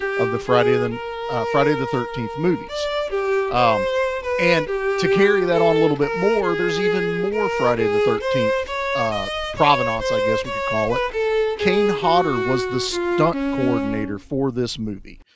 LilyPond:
\new Staff \with { instrumentName = "violin" } { \time 4/4 \tempo 4 = 135 g'4 gis'4 ais'2~ | ais'2 d''4 g'4 | c''4. b'4 g'4.~ | g'8 a'4 ais'4 gis'4.~ |
gis'8 ais'4 gis'4 c''4 cis''8~ | cis''8 dis''4 cis''4 c''4 cis''8~ | cis''8 b'8 a'4 gis'4 fis'4~ | fis'4 f'4 cis'2 | }